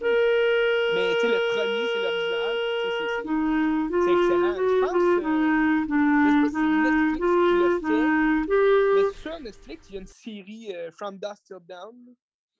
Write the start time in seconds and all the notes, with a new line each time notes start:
0.00 A#4
3.24 D#4
3.89 F4
4.54 F#4
4.90 F4
5.20 D#4
5.86 D4
6.51 D#4
7.18 F4
7.80 D#4
8.47 G4